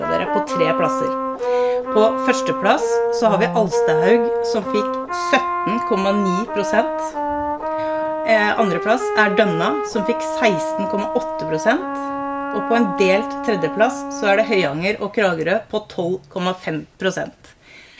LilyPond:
\new Staff \with { instrumentName = "trombone" } { \time 4/4 \tempo 4 = 130 e'8 d'8 c'2 b4 | c'2 ais4 f4 | ais2 c'4 f'4~ | f'2 dis'4. d'8~ |
d'8 dis'2 g'4 gis'8~ | gis'4. dis'2~ dis'8~ | dis'4. cis'2~ cis'8~ | cis'1 | }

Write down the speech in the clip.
med dere, på tre plasser. På førsteplass så har vi Alstahaug, som fikk 17,9% eh, Andreplass er Dønna, som fikk 16,8% og på en delt tredjeplass så er det Høyanger og Kragerø på 12,5%